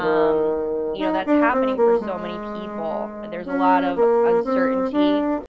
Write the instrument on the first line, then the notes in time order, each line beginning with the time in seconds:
bassoon
0.00 D#3
0.98 D#4
1.26 D4
1.52 C4
1.76 A#3
1.99 G#3
3.44 C#4
3.95 A#3
4.44 C4
4.92 D4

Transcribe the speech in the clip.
um, you know that's happening for so many people there's a lot of uncertainty